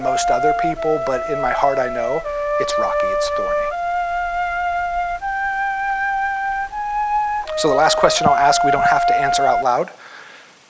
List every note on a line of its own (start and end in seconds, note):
0.00 0.74 F5
0.75 2.23 E5
2.23 3.70 D5
3.70 5.18 F5
5.20 6.68 G5
6.70 7.44 G#5
7.45 8.15 D#5
8.15 9.63 F5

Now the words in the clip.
most other people, but in my heart I know it's rocky, it's thorny. So, the last question I'll ask, we don't have to answer out loud,